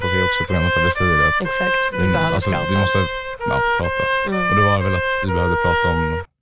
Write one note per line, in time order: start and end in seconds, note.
0.00 0.47 B4
0.48 0.94 C5
0.94 1.42 D5
1.44 1.92 C5
1.92 2.40 B4
2.41 3.37 C5
3.39 3.82 A#4
3.82 4.30 C5
4.31 4.79 D5
4.79 5.27 C5
5.27 6.23 A#4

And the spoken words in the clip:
får se också i programmet, vi säger. Att Exakt, vi, vi behöver alltså, prata. Vi måste ja, prata. Mm. Och då var det väl att vi behövde prata om